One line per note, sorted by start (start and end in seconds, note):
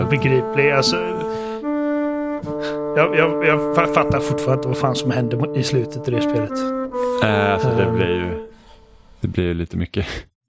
0.00 1.61 A3
1.61 2.42 D4
2.43 6.08 D3
6.11 6.48 D4
6.48 6.88 C4
6.90 7.25 B3
7.25 8.47 A3